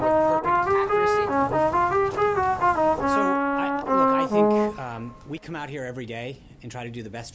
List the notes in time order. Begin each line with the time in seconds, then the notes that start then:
0.00 D#4
0.44 F4
0.66 G4
0.89 G#4
1.28 C#4
1.52 D#4
1.73 F4
1.90 G4
2.17 G#4
2.36 F#4
2.60 F4
2.75 D#4
3.00 C#4
3.87 C4
4.29 G#3